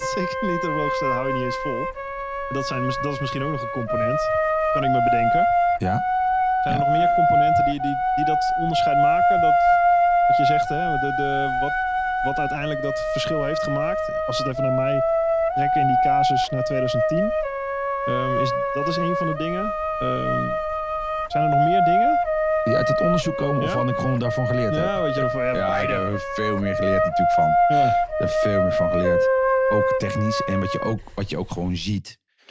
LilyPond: \new Staff \with { instrumentName = "flute" } { \time 4/4 \tempo 4 = 62 c''2 cis''2 | dis''4 f''4 fis''4 f''4 | fis''4 f''2 fis''4~ | fis''4 dis''2 e''4 |
fis''4 dis''4 cis''2 | dis''2 f''4 dis''4 | cis''4 dis''2 cis''8 dis''8 | f''4 dis''4 c''4 cis''4 | }